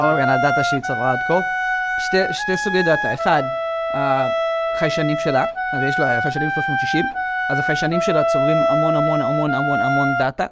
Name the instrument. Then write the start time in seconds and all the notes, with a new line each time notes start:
clarinet
0.00 F5
0.81 F#5
2.37 G#5
3.17 E5
5.54 F#5
6.33 G5
7.13 F#5
7.90 E5
9.46 F5